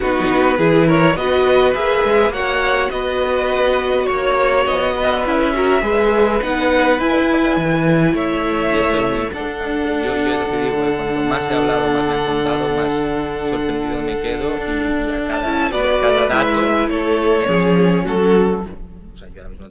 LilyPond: <<
  \new Staff \with { instrumentName = "violin" } { \time 4/4 \tempo 4 = 103 b'4. cis''8 dis''4 e''4 | fis''4 dis''2 cis''4 | dis''4 e''2 fis''4 | gis''2 e''2 |
fis''1~ | fis''1~ | fis''2~ fis''16 a''8. d''4 | e''4 cis''2 a'4 | }
  \new Staff \with { instrumentName = "violin" } { \time 4/4 fis'4 gis'8 ais'8 b'2 | cis''4 b'2 cis''4~ | cis''8 b'4 ais'8 b'2~ | b'2 cis''2 |
a'1~ | a'1~ | a'2. b'4~ | b'4 a'4 gis'4 fis'4 | }
  \new Staff \with { instrumentName = "viola" } { \time 4/4 dis'4 e'4 fis'4 gis'4 | fis'1~ | fis'4 e'8 fis'8 gis'4 dis'4 | e'1 |
d'1~ | d'1~ | d'2~ d'8 e'8 fis'4 | e'2 cis'2 | }
  \new Staff \with { instrumentName = "cello" } { \time 4/4 b4 e4 b4 ais8 gis8 | ais4 b2 ais4 | b4 cis'4 gis4 b4 | e'4 e4 a2 |
d'2 d2~ | d1~ | d4 d'4. cis'8 b8 a8 | gis4 a4 f4 fis4 | }
>>